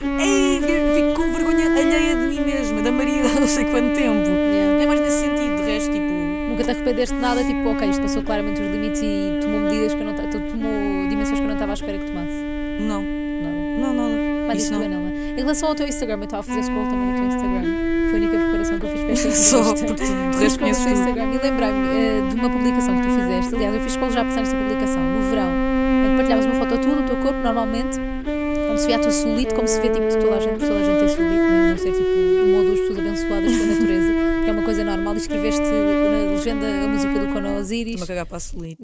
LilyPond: \new Staff \with { instrumentName = "viola" } { \time 4/4 \tempo 4 = 51 cis'8 d'8 e'4 d'2~ | d'2 cis'4 d'4~ | d'4 cis'4 d'2~ | d'2 b4 e'4 |
d'4 c'8 b8 c'4 b4 | c'1 | d'4 a4 d'8 e'8 fis'4 | e'2 d'4 cis'4 | }